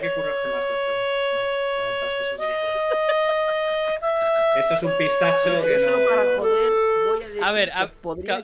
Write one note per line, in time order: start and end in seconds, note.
0.00 2.38 C#5
2.38 3.98 D#5
4.01 4.81 E5
4.83 5.61 C#5
5.61 6.41 B4
6.41 7.21 A4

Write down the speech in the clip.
que currarse más las preguntas, Mike. O sea, estas cosas hay que currarse más. Esto es un pistacho Mira, que yo solo no. para no- joder voy a decir A ver, que, podría,